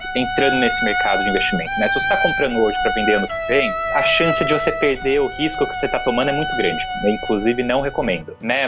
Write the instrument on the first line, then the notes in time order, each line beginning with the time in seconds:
violin
0.00 F#5
1.64 G5
2.50 F#5
3.28 E5
4.95 F#5